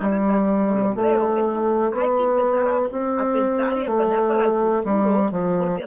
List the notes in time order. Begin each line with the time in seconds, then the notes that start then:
0.00 G3
0.95 A3
1.92 B3
2.91 C4
3.86 A3
4.84 G3
5.31 F3